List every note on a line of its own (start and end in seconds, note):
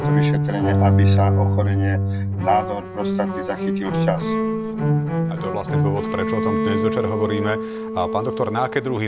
0.00 0.60 D3
0.60 2.39 G2
2.39 2.98 F#3
2.98 3.26 G3
3.26 3.56 F#3
3.57 3.87 G3
3.89 4.19 E3
4.20 4.79 A3
4.79 5.07 D3
5.07 5.37 E3
5.40 5.68 F#3
5.68 5.97 D3
5.97 8.97 A3